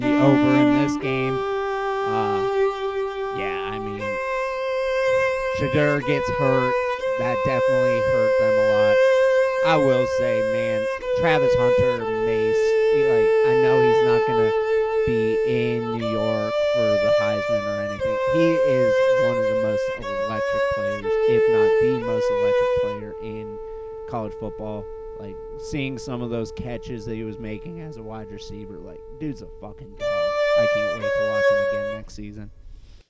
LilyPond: \new Staff \with { instrumentName = "violin" } { \time 4/4 \tempo 4 = 60 d'4 g'2. | c''2 b'4 c''4~ | c''2. b'4 | a'1 |
d''2 c''2 | cis''4 a'4 b'4 a'4~ | a'1~ | a'2 d''4 cis''4 | }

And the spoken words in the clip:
the over in this game. Uh, yeah, I mean, Shedeur gets hurt. That definitely hurt them a lot. I will say, man, Travis Hunter may like. I know he's not gonna be in New York for the Heisman or anything. He is one of the most electric players, if not the most electric player in college football. Like seeing some of those catches that he was making as a wide receiver, like dude's a fucking dog. I can't wait to watch him again next season.